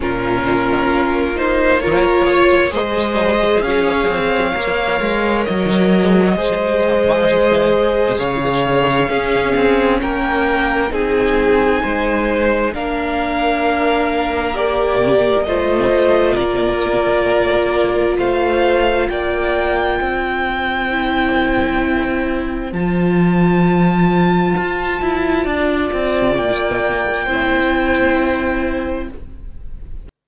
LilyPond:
<<
  \new Staff \with { instrumentName = "violin" } { \time 4/4 \tempo 4 = 66 ais'4. c''8 cis''4 dis''4 | f''2 dis''2~ | dis''4 f''2 g''4 | gis''2 f''2 |
d''4 dis''4 d''2 | f''4 g''2.~ | g''4 a''2.~ | a''4 g''2. | }
  \new Staff \with { instrumentName = "violin" } { \time 4/4 f'2 ais'8 cis''8 c''4 | cis''2. c''4~ | c''4 cis''4 gis'4 ais'4 | gis'4 c''4 ais'2~ |
ais'4 c''4 ais'2 | c''4 d''4 c''2~ | c''1 | d''2 c''2 | }
  \new Staff \with { instrumentName = "viola" } { \time 4/4 cis'4. dis'8 f'4 gis'4~ | gis'4 ais'2 gis'4~ | gis'2 cis'2 | dis'2 d'2 |
g'4 f'2.~ | f'2. e'4~ | e'4 f'2.~ | f'2 e'2 | }
  \new Staff \with { instrumentName = "cello" } { \time 4/4 ais,4 ais2 gis4 | cis'8 c'8 ais8 gis8 fis4 gis4~ | gis4 cis4 cis'8 c'8 ais4 | c'4 gis4 ais2~ |
ais4 a4 ais2 | a4 ais4 c'2~ | c'4 f2 f'8 e'8 | d'8 c'8 ais4 c'2 | }
>>